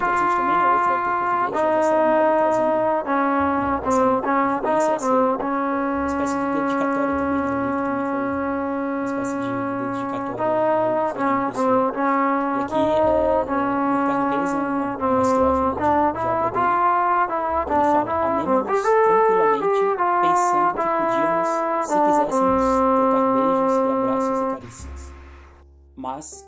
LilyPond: \new Staff \with { instrumentName = "trombone" } { \time 4/4 \tempo 4 = 78 f'2 dis'2 | cis'4 c'8 cis'8 dis'8 c'8 cis'4~ | cis'1~ | cis'4. dis'4 cis'8 c'8 cis'8~ |
cis'8 dis'4 cis'2 c'8~ | c'8 d'8 e'8 f'4 e'8 d'8 e'8 | c'16 g'16 a'4 g'8 f'4 e'4~ | e'8 d'8 c'2. | }